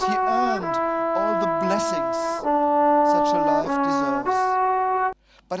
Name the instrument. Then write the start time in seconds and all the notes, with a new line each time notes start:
trombone
0.00 F#4
0.61 E4
2.43 D4
3.66 C#4
4.25 F#4